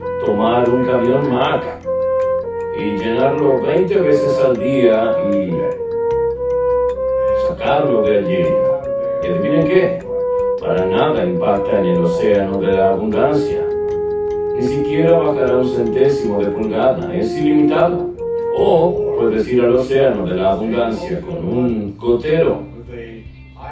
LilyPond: \new Staff \with { instrumentName = "horn" } { \time 4/4 \tempo 4 = 99 b'2. c''4 | ais'2~ ais'8 c''4 cis''8~ | cis''4 b'8 ais'4 b'4 c''8~ | c''8 cis''4 c''4 cis''4.~ |
cis''8 b'4 ais'4 b'4.~ | b'8 ais'4 gis'2~ gis'8~ | gis'1 | f'2 ais'4 gis'4 | }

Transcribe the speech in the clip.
tomar un camión Mac y llenarlo 20 veces al día y sacarlo de allí. ¿Y adivinen qué? Para nada impacta en el océano de la abundancia ni siquiera bajará un centésimo de pulgada, es ilimitado. O puedes ir al océano de la abundancia con un gotero